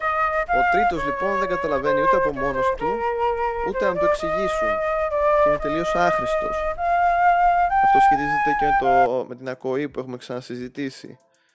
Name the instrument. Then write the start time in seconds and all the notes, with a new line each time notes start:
flute
0.00 D#5
0.47 F5
0.95 C#5
1.84 C5
2.35 C#5
2.53 C5
2.79 A#4
3.73 C5
3.94 D5
4.18 D#5
5.11 D5
5.58 D#5
6.76 F5
7.69 G5
8.14 G#5
8.59 G5
8.83 F5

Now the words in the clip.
Ο τρίτος λοιπόν δεν καταλαβαίνει ούτε από μόνος του, ούτε αν του εξηγήσουν και είναι τελείως άχρηστος. Αυτό σχετίζεται και με, το, με την ακοή που έχουμε ξανασυζητήσει.